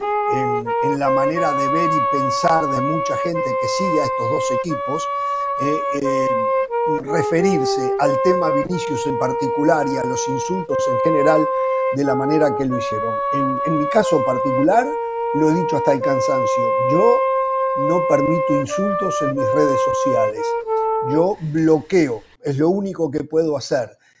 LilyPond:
\new Staff \with { instrumentName = "saxophone" } { \time 4/4 \tempo 4 = 90 gis'4 ais'8 c''8 cis''2~ | cis''4 c''2 cis''4~ | cis''4 c''4 ais'8 gis'8 g'4 | c''4 ais'2. |
c''2 gis'4 cis''4~ | cis''4 c''4 ais'2 | c''1 | d''4 c''4. ais'8 a'4 | }